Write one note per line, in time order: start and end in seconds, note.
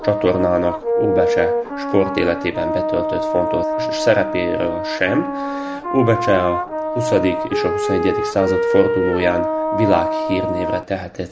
0.00 0.81 D#4
0.81 1.64 A#3
1.69 2.52 C#4
2.52 5.02 D#4
5.02 5.83 C#4
5.83 6.66 F4
6.67 7.50 D#4
7.50 8.33 G#4
8.37 9.19 A#4
9.19 10.83 D#4